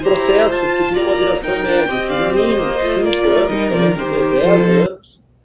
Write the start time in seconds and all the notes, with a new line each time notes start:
0.00 E4 G4 C5 A#5
0.49 F4 A5
0.93 A#3 D5 A#5
1.42 D#4 A#4 G5
1.65 D4 F4
1.87 C4 G4 D#5
2.09 D5 F5
2.34 C5 D#5
2.57 A#3
2.81 A3 F4
3.00 A#3 A#4 D5
3.26 A3
3.47 G3 D#4 D#5
3.71 F3 F4 D5
3.94 D#3 G4 C5
4.42 F3 F4 A4
4.67 D#4